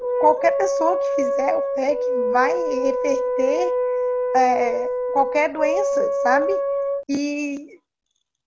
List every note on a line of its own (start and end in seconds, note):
0.00 0.36 B4
0.36 1.85 C#5
1.87 5.55 B4
5.55 7.03 C#5